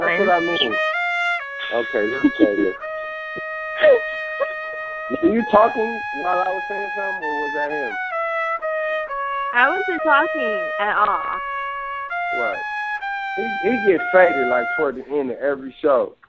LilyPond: \new Staff \with { instrumentName = "trumpet" } { \time 4/4 \tempo 4 = 129 d''4. dis''8 f''4 cis''4~ | cis''2 dis''2~ | dis''2.~ dis''8 gis''8~ | gis''2.~ gis''8 a''8~ |
a''8 gis''8 fis''8 e''4 dis''4 cis''8~ | cis''8 fis''4 dis''2 cis''8~ | cis''2 f''4 gis''4 | g''2 f''2 | }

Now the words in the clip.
That's one. what I mean. Okay, let's say this. Were you talking while I was saying something, or was that him? I wasn't talking at all. Right. He he gets faded like toward the end of every show.